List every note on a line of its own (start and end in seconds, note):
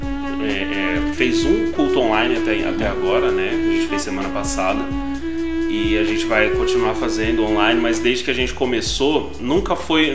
0.00 0.57 C#4
0.58 1.16 D4
1.16 1.74 E4
1.75 2.00 F#4
2.00 2.87 E4
2.90 3.48 F#4
3.49 3.88 E4
3.88 4.03 D4
4.05 5.21 C#4
5.21 6.34 E4
6.34 6.91 F#4
6.93 8.08 E4